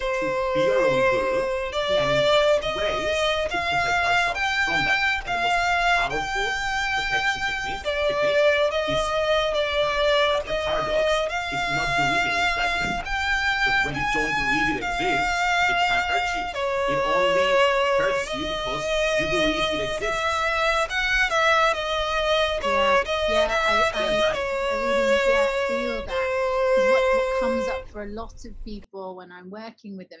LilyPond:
\new Staff \with { instrumentName = "violin" } { \time 4/4 \tempo 4 = 69 c''2 d''4 dis''4 | f''4 g''4 f''4 g''4~ | g''4 d''4 dis''4 d''4 | dis''4 f''2 g''4 |
gis''4 f''2 cis''4~ | cis''4 dis''2 e''4 | fis''8 e''8 dis''4 cis''8 dis''8 e''8 dis''8 | cis''2 c''2 | }